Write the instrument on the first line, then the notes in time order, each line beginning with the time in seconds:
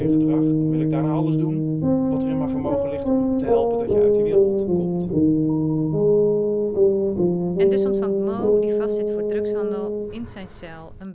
tuba
0.00 D#3
1.81 C4
2.67 C#4
3.04 C4
3.46 A#3
3.89 G#3
4.31 G3
4.67 F3
5.12 D#3
5.92 G#3
6.74 G3
7.17 F3
7.55 G3
8.41 G#3